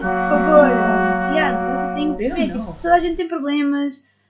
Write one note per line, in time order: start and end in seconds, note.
0.00 2.19 F#3
0.00 2.19 A#3
0.00 2.18 F#4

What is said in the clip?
Por favor. Não. Yeah, vocês têm que perceber, tipo, toda a gente tem problemas,